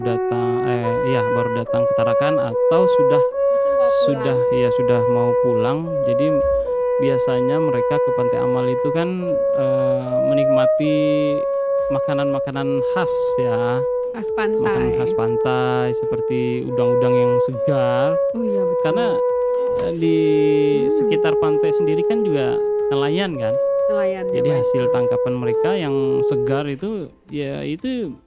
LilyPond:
\new Staff \with { instrumentName = "horn" } { \time 4/4 \tempo 4 = 72 fis'4 b'4 cis''4 b'4 | cis''4 b'2 cis''4 | b'2. cis''4 | dis''4 cis''2 b'4~ |
b'4 a'2. | b'4 cis''4 b'2 | gis'1 | cis''4 b'4. a'8 gis'4 | }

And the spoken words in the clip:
datang eh ya baru datang ke Tarakan atau sudah sudah ya sudah mau pulang. Jadi biasanya mereka ke Pantai Amal itu kan eh, menikmati makanan-makanan khas ya, Mas pantai. makanan khas pantai seperti udang-udang yang segar. Oh iya betul. Karena eh, di Hmm. sekitar pantai sendiri kan juga nelayan kan. nelayannya Jadi baik. hasil tangkapan mereka yang segar itu ya itu